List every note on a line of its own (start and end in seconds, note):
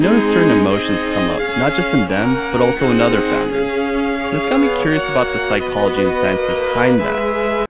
0.00 0.70 G#3
0.00 0.69 C4
0.00 0.67 D#4
0.00 0.70 G#4
0.67 1.40 C4
0.67 1.39 D#4
0.67 2.06 G#4
0.67 1.37 D#5
1.37 2.79 C#4
1.37 2.07 C#4
1.37 2.07 F5
2.07 2.76 A#3
2.07 2.78 A#4
2.07 3.51 F#5
2.78 3.48 C4
2.78 3.48 D#4
2.78 4.19 G#4
3.48 4.18 C#4
3.48 4.53 C#4
3.48 4.88 F5
4.19 4.88 G#4
4.19 5.59 C#5
4.53 4.87 B3
4.87 5.57 A#3
4.87 6.97 F#4
4.87 5.58 F#5
5.58 6.28 B3
5.58 7.66 B4
5.58 6.97 D#5
6.29 6.98 A#3
6.98 7.66 G#3
6.98 7.66 G#4
6.98 7.66 E5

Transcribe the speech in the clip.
noticed certain emotions come up, not just in them, but also in other founders. This got me curious about the psychology and science behind that.